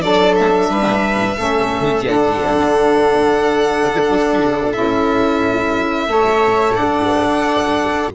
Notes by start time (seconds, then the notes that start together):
0.00 F#3 D4 A4 D5
0.35 E5
0.69 G3 B4
1.36 A3 C#4 A4
2.05 D3 D4 F#5
4.07 D4
4.72 C#4 E4 E5
6.07 A3 A4 C#5
6.74 D4 D5 F#5